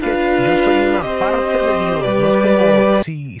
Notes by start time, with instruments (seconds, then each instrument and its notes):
0.00 cello D4, viola F4, violin B4 F5
1.00 cello C4, viola G4, violin C5 D#5
2.02 cello G3, violin B4 D5